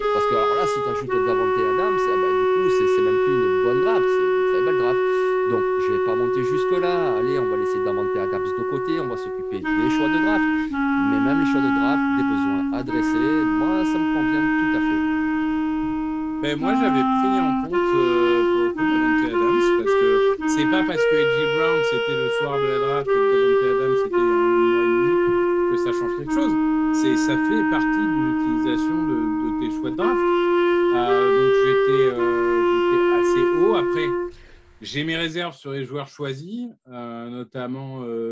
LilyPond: \new Staff \with { instrumentName = "clarinet" } { \time 4/4 \tempo 4 = 56 gis'4 fis'2.~ | fis'1~ | fis'4 dis'4 cis'2 | dis'2.~ dis'8 c'8~ |
c'8 f'4 dis'8 f'8 g'8 dis'8 ais'8~ | ais'4 gis'8 g'4 f'4.~ | f'8 dis'2.~ dis'8 | f'4 g'4 f'2 | }